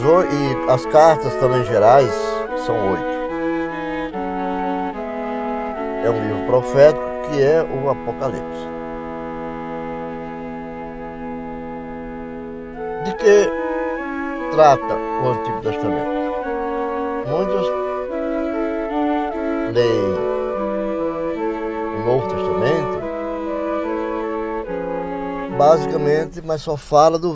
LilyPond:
<<
  \new Staff \with { instrumentName = "flute" } { \time 4/4 \tempo 4 = 73 cis''4. dis''8 e''4 fis''4 | gis''4 fis''4 e''2 | dis''4 e''2.~ | e''2.~ e''8 fis''8 |
gis''2 a''4 fis''4~ | fis''4 d''4 e''4 fis''8 e''8 | d''2 cis''4 d''4 | e''8 d''8 cis''4 b'8 cis''8 a'4 | }
  \new Staff \with { instrumentName = "flute" } { \time 4/4 gis'4 a'4 b'8 cis''8 b'4~ | b'4 a'4 gis'4 fis'4~ | fis'4 gis'2.~ | gis'2.~ gis'8 a'8 |
b'4 cis''2 a'8 b'8 | cis''4 b'4. a'4. | b'2 a'2 | b'4. a'8 gis'4 fis'4 | }
  \new Staff \with { instrumentName = "viola" } { \time 4/4 e'4. fis'8 gis'4 dis'4 | e'8 dis'8 cis'4 b4 cis'4 | b1~ | b1 |
e'2. d'4 | cis'4 fis'4 e'4 d'8 e'8 | fis'4 e'2 fis'4 | e'2 cis'2 | }
  \new Staff \with { instrumentName = "bassoon" } { \time 4/4 cis'8 b8 a4 gis8 a8 b4 | e4 fis4 gis4 a4 | b4 e2.~ | e1 |
e'8 dis'8 cis'8 b8 a4 d'4 | ais4 b4 cis'4 d'8 cis'8 | b8 a8 g8 e8 a4 fis4 | gis4 a4 f4 fis4 | }
>>